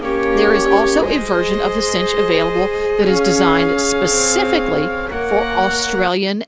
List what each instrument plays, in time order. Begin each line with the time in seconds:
0.00 double bass A#3, viola C#4 G4, oboe C#5
1.02 double bass G#3, viola G#4 C5, oboe D#5
3.05 double bass C#4, viola C#5, oboe F5
4.07 double bass C4
5.10 double bass A#3, viola A#4, oboe F#5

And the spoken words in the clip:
There is also a version of the cinch available that is designed specifically for Australian